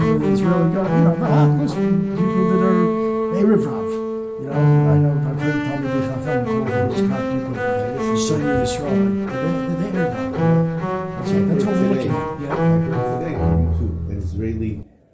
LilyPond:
\new Staff \with { instrumentName = "double bass" } { \time 4/4 \tempo 4 = 139 a8 g8 fis4 e4 d4 | g4 a2.~ | a2~ a8 d4.~ | d8 d'4 c'4 b8 a8 b8 |
g8 c'4 b4 a4 b8~ | b8 g4 c'4. b8 c'8 | e4 fis4 g4 c'4 | dis4 e4 b,4 e,4 | }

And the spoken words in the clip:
in the Israeli, go- you know, the hachas people that are Erev You know, I know I've heard Talmud Chacham call those kind of people that are Sunni Yisrael, like they're they're, they're Erev Yeah. That's I what, that's what we're looking at. Yeah. I heard today on YouTube an Israeli,